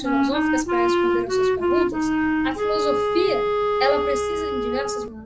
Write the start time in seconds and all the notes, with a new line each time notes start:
0.00 C#4
0.30 D#4
0.65 F4
1.26 F#4
1.58 F4
1.90 D#4
2.55 G#4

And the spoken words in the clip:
filosóficas para responder às suas perguntas, a filosofia ela precisa em diversos,